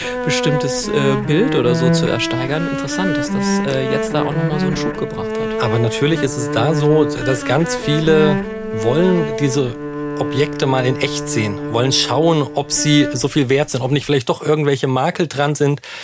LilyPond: \new Staff \with { instrumentName = "cello" } { \time 4/4 \tempo 4 = 146 b2 gis4 dis4 | e4 e'4 cis'4 d'4 | g4 a4 d8 e8 fis8 d8 | a2. d'16 d8.~ |
d4. d'8 cis'8 b8 a8 g8~ | g8 a2. d8~ | d1~ | d2. d'4 | }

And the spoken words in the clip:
bestimmtes äh, Bild oder so zu ersteigern. Interessant, dass das äh, jetzt da auch nochmal so einen Schub gebracht gemacht hat. Aber natürlich ist es da so, dass ganz viele wollen diese Objekte mal in echt sehen, wollen schauen, ob sie so viel wert sind, ob nicht vielleicht doch irgendwelche Makel dran sind,